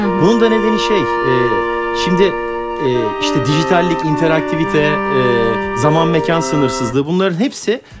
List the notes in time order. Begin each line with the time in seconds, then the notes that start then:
0.00 A#3 F4 D5 A#5
2.89 D#4 G4 D#5
3.18 D4
3.47 C4 A5
4.04 D4 F#4 D5
4.34 A#5
4.60 G3 G4
5.80 A#3
6.35 C4 E5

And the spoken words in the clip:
Bunun da nedeni şey e, şimdi e, işte dijitallik, interaktivite, e, zaman mekan sınırsızlığı bunların hepsi